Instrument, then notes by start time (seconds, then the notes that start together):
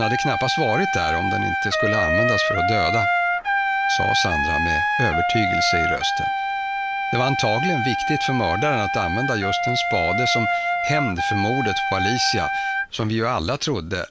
trumpet
0.00 G5
1.71 D#5
2.54 F5
3.44 G5
4.29 G#5
5.12 F5
6.00 G5
9.41 F5
11.16 G5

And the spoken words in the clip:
hade knappast varit där om den inte skulle användas för att döda, sa Sandra med övertygelse i rösten. Det var antagligen viktigt för mördaren att använda just en spade som hämnd för mordet på Alicia som vi ju alla trodde